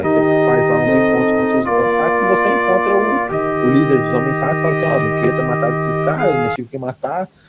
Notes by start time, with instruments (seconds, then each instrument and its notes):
0.00 tuba D#3, trombone D#4, horn G4, trumpet D#5
0.84 tuba C4, horn A4
1.64 tuba A#3, trombone F4, horn A#4, trumpet D5
3.28 tuba D#3, trombone G4, trumpet D#5
6.18 trombone G#4, trumpet F5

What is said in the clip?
Aí você faz lá uns encontros contra os homens-ratos e você encontra o, o líder dos homens-ratos e fala assim, ó, não queria ter matado esses caras, mas tive que matar,